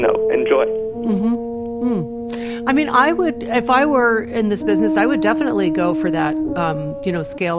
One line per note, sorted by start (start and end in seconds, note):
0.00 0.92 A3
0.92 4.60 A#3
4.60 6.44 D#4
6.47 7.38 C#4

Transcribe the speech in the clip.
know, enjoy. Mm-hmm. I mean, I would, if I were in this business, I would definitely go for that, um, you know, scale